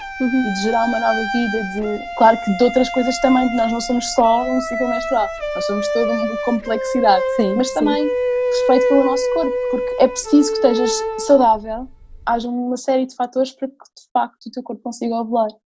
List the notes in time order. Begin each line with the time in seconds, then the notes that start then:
0.00 G5
1.82 F5
4.23 E5
5.40 D5
6.64 C5
7.84 B4
10.23 A4